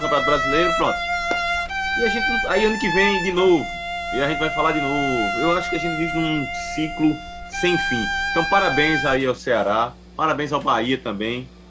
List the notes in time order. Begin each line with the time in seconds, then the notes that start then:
0.00 E5
0.84 F5
1.69 G5
2.50 A5
3.36 F5
7.52 G5